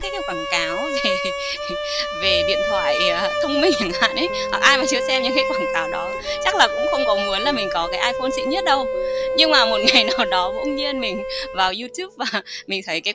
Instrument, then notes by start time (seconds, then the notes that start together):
violin
0.01 C#5
1.55 D5
3.89 C5
6.23 D5
7.81 C5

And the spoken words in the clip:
cái, cái quảng cáo về về điện thoại uh, thông minh chẳng hạn ấy hoặc ai mà chưa xem những cái quảng cáo đó chắc là cũng không có muốn là mình có cái iphone xịn nhất đâu. Nhưng mà một ngày nào đó bỗng nhiên mình vào youtube và mình thấy cái